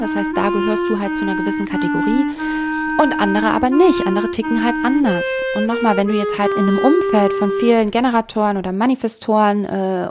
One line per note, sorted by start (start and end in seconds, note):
0.00 0.32 D#4
0.32 1.00 F4
1.00 1.67 D#4
1.69 2.35 D4
2.35 3.68 D#4
3.68 4.35 F4
4.40 5.03 D#4
5.03 5.68 C5
5.68 6.02 A#4
6.03 6.37 G#4
6.40 7.75 G4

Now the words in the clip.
Das heißt, da gehörst du halt zu einer gewissen Kategorie und andere aber nicht. Andere ticken halt anders. Und nochmal, wenn du jetzt halt in einem Umfeld von vielen Generatoren oder Manifestoren äh,